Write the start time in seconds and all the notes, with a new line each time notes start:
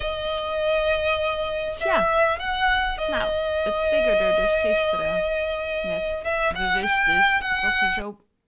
0.00 D#5
1.80 E5
2.39 F#5
2.98 D#5
6.23 E5
6.55 F#5
6.82 G5
7.41 F#5